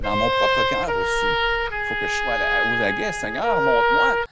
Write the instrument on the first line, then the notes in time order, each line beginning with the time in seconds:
oboe
0.03 C5
0.86 A#4
1.70 G#4
3.43 A#4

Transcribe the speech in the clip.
dans mon propre cœur aussi, il faut que je sois aux aguets. Seigneur, montre-moi